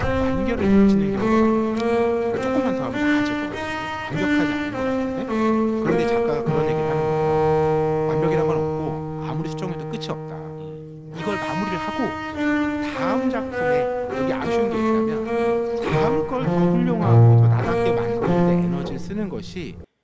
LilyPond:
\new Staff \with { instrumentName = "double bass" } { \time 4/4 \tempo 4 = 102 c'4 g4 a4 ais4 | c'4 d'4 dis'4 d'4 | c'4 a4 ais4 dis4~ | dis1~ |
dis2. dis'4~ | dis'4 d'4 c'4 b4 | c'8 ais8 a4 ais4 dis4 | f4 ais,4 ais4 f4 | }